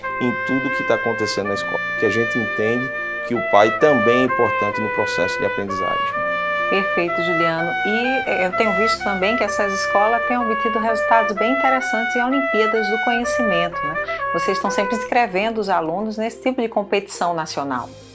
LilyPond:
\new Staff \with { instrumentName = "trumpet" } { \time 4/4 \tempo 4 = 127 c''2. d''4~ | d''2. e''4 | d''4 c''4 b'2 | cis''4 d''2 e''4 |
fis''4 g''8 fis''8 e''4 fis''8 e''8 | d''2 cis''4 d''4 | e''4 fis''4 e''4 fis''4 | d''4 cis''8 d''16 e''16 cis''4 b'4 | }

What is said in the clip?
em tudo que está acontecendo na escola, que a gente entende que o pai também é importante no processo de aprendizagem. Perfeito, Juliano. E eh, eu tenho visto também que essas escolas têm obtido resultados bem interessantes em Olimpíadas do Conhecimento. Né? Vocês estão sempre inscrevendo os alunos nesse tipo de competição nacional.